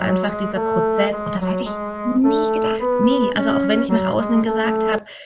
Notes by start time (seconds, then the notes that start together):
0.00 F#3
0.26 G#3
0.54 A3
1.11 G#3
1.40 F#3
1.64 G#3
2.23 A3
2.79 B3
3.34 C#4
3.88 F#3
4.17 G#3
4.44 A3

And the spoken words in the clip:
einfach dieser Prozess. Und das hätte ich nie gedacht. Nie. Also auch wenn ich nach außen hin gesagt habe,